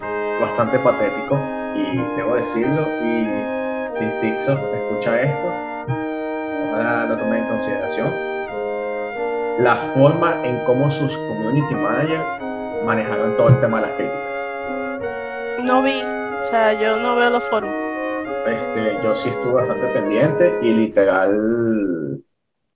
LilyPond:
<<
  \new Staff \with { instrumentName = "trumpet" } { \time 4/4 \tempo 4 = 92 c''4 f''4 gis''2 | g''4 gis''4 g''4 f''4~ | f''4 g''2 gis''4 | g''4 f''2 g''4~ |
g''4 ais''4 dis''8 f''8 fis''4~ | fis''4 f''2 fis''4 | gis''8 fis''8 f''2 dis''4 | f''2 dis''8. cis''16 b'4 | }
  \new Staff \with { instrumentName = "horn" } { \time 4/4 gis'2. ais'4~ | ais'4 c''4 g'4 c''4 | ais'2. c''4 | g'4 c''4 ais'2~ |
ais'2. gis'8 ais'8 | c''4 cis''2. | dis''4 cis''2 ais'8 c''8 | cis''4. b'8 ais'4 gis'4 | }
  \new Staff \with { instrumentName = "trombone" } { \time 4/4 dis'4 cis'4 dis'4 f'4 | dis'1 | d'4 dis'2.~ | dis'2 d'4 dis'4~ |
dis'4.~ dis'16 f'16 fis'8 f'8 dis'4 | gis'2. ais'4 | gis'2. fis'4 | gis'4 cis'4 dis'2 | }
  \new Staff \with { instrumentName = "tuba" } { \time 4/4 gis4 cis'4 c'4 d'4 | dis'4 c'4 ais4 gis4 | ais4 dis'4 d'4 c'4 | ais4 gis4 ais4 dis4~ |
dis2 dis'8 cis'8 c'8 ais8 | gis4 cis'4. c'8 ais4 | c'4 cis'2 dis'4 | cis'8 b8 ais8 gis8 g4 gis4 | }
>>